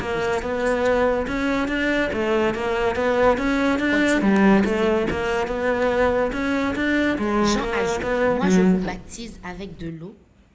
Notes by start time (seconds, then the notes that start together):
0.00 A#3
0.41 B3
1.27 C#4
1.68 D4
2.12 A3
2.54 A#3
2.95 B3
3.37 C#4
3.79 D4
4.21 G3
4.64 A3
5.10 A#3
5.47 B3
6.32 C#4
6.75 D4
7.18 G#3
7.58 A#3
8.02 B3
8.41 F#3